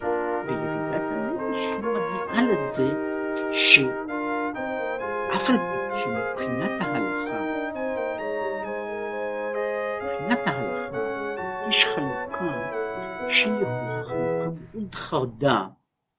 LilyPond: <<
  \new Staff \with { instrumentName = "trumpet" } { \time 4/4 \tempo 4 = 132 ais'2. c''4 | cis''4 c''4 ais'2~ | ais'4 f''4 g''4 gis''4~ | gis''4 f''4 dis''4 f''4 |
g''4 gis''8 g''8 ais''4 gis''4~ | gis''4 dis''4 f''2 | fis''4 a''2 gis''4 | fis''2. e''4 | }
  \new Staff \with { instrumentName = "horn" } { \time 4/4 f'4 g'2 a'4 | ais'4 gis'4 g'2~ | g'4 ais'4 c''2~ | c''2. ais'4~ |
ais'4 c''4 cis''4 c''8 ais'8 | c''2 cis''2~ | cis''1~ | cis''4 b'4. a'8 gis'4 | }
  \new Staff \with { instrumentName = "trombone" } { \time 4/4 d'4 dis'2. | f'4 dis'2.~ | dis'4 f'4 dis'4 f'4~ | f'4. gis'8 g'4 f'4 |
dis'1~ | dis'4 gis'2. | cis'4 fis'2 e'4~ | e'2 dis'4 b4 | }
  \new Staff \with { instrumentName = "tuba" } { \time 4/4 ais4 dis4 dis'8 cis'8 c'4 | ais4 c'8 cis'8 dis'2~ | dis'4 d'4 c'8 ais8 gis8 g8 | f8 g8 gis8 ais8 c'4 d'4 |
dis'8 d'8 c'8 ais8 gis8 g8 gis4~ | gis2 cis'4. b8 | a8 gis8 fis8 gis8 a8 b8 cis'8 b8 | a8 fis8 b4 b,4 e4 | }
>>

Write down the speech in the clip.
וירידת הנפש היא מגיעה לזה שאף על פי שמבחינת ההלכה, מבחינת ההלכה יש חלוקה שהיא לכאורה חלוקה מאוד חרדה